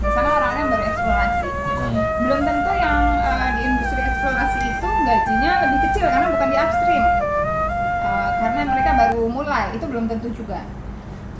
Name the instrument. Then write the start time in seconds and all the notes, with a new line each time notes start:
flute
0.02 D5
0.48 D#5
0.96 F5
1.42 C#5
1.92 D#5
2.40 F5
3.36 G#5
3.84 G5
4.81 A5
5.26 G5
6.01 F5
6.24 E5
6.72 F5
7.20 D5
7.44 D#5
7.68 F5
8.66 G5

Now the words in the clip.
Misalnya orang-orang yang baru eksplorasi. Hmm. belum tentu yang eh, di industri eksplorasi itu gajinya lebih kecil karena bukan di upstream Eh, karena mereka baru mulai itu belum tentu juga